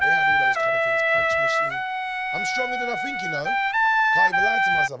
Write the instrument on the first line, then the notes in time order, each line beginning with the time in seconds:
trumpet
0.00 G5
0.55 E5
1.70 F#5
3.44 G5
3.73 A5
4.32 G5